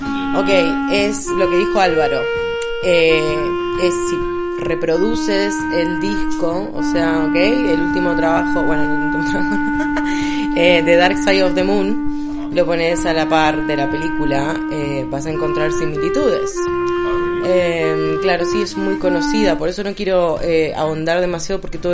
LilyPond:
\new Staff \with { instrumentName = "clarinet" } { \time 4/4 \tempo 4 = 98 cis'2 f'4 ais'4~ | ais'4 f'2. | dis'2. d'4~ | d'1~ |
d'1~ | d'4 dis'2.~ | dis'4 f'4 g'4 f'4~ | f'4 g'4 f'8 dis'8 d'4 | }